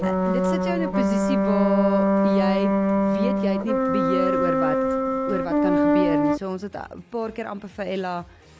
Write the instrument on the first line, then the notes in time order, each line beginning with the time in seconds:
bassoon
0.00 F#3
0.92 G3
3.65 C4
5.48 D4